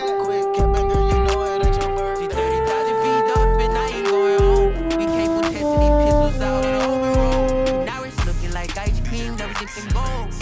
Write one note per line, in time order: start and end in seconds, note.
0.00 2.34 G4
2.34 3.92 A4
3.93 4.72 G4
4.74 5.53 E4
5.53 6.31 D4
6.31 7.89 C4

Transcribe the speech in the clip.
Quick capping, girl, you know it ain't your birthday. She 30,000 feet up and I ain't going home. We came from testing these pistols out on the open road. Now it's looking like ice cream, never get them gold.